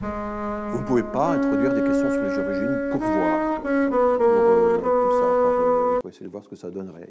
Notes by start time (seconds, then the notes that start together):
0.01 G#3
1.21 C#4
2.99 D#4
3.63 C#4
3.90 B3
4.18 A#3
4.82 B3